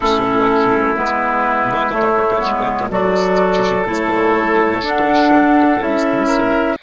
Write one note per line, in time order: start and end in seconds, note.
0.00 0.97 A3
0.00 0.96 C#4
0.00 2.88 E4
0.00 0.95 A4
0.96 1.92 G#3
0.96 1.92 B3
0.96 1.93 B4
1.92 2.40 A3
1.92 2.39 A3
1.92 2.90 C#5
2.39 2.90 G#3
2.39 2.88 B3
2.90 3.87 F#3
2.90 3.85 F#4
2.90 6.26 A4
2.90 3.87 D5
3.85 4.82 A3
3.85 4.81 E4
3.85 4.86 C#5
4.82 5.79 D4
4.82 5.80 D4
4.82 5.82 F#5
5.80 6.76 C#4
5.80 6.76 E4
5.80 6.76 E5
6.26 6.75 A#4